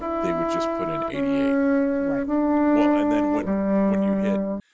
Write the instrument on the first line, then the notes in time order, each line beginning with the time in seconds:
bassoon
0.00 E4
1.12 C#4
2.26 D4
3.45 G3